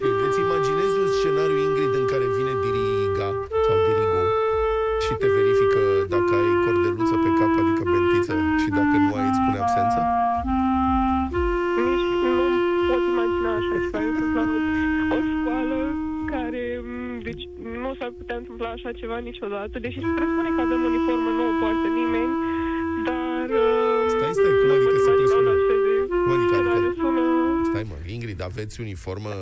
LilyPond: \new Staff \with { instrumentName = "clarinet" } { \time 4/4 \tempo 4 = 69 g'1 | a'2 g'4 f'4 | e'4 f'8 dis'8 d'8 c'8 ais4 | c'4 f'2. |
dis'2. f'4~ | f'2. e'4~ | e'2. a'4 | g'2 f'4 e'4 | }